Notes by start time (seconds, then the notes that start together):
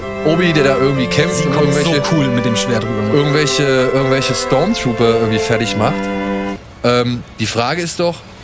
0.00 G3 G4 C5 E5
0.94 F3 A4 D5
1.88 G3 G4 B4
2.81 C4 C5 E5
3.76 B3
4.70 A3 A4 F5
5.62 G3 D4 B4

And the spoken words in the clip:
Obi, der da irgendwie kämpft Sie und kommt so irgendwelche, cool mit dem Schwert rüber. irgendwelche, irgendwelche Stormtrooper irgendwie fertig macht. Ähm, die Frage ist doch,